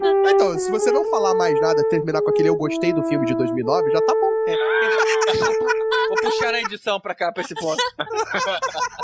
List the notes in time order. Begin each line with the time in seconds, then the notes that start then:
0.00 G4
0.53 F#4
0.78 G#4
1.03 A4
2.09 G#4
2.59 E4
3.62 A4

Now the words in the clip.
Então, se você não falar mais nada, terminar com aquele eu gostei do filme de 2009, já tá bom. É, eu vou, eu vou pu- vou puxar na edição pra cá, pra esse ponto.